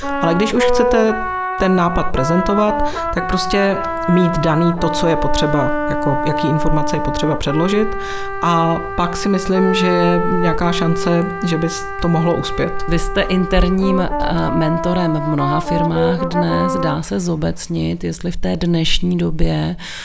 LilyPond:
\new Staff \with { instrumentName = "trombone" } { \time 4/4 \tempo 4 = 113 cis'4 b4 fis'2 | e'4 d'8 e'8 fis'4 e'4~ | e'4 d'2.~ | d'2 g'2~ |
g'2 a'2 | g'1~ | g'2 c'8 d'8 e'4~ | e'4 f'8 d'8 b8 c'16 d'16 c'4 | }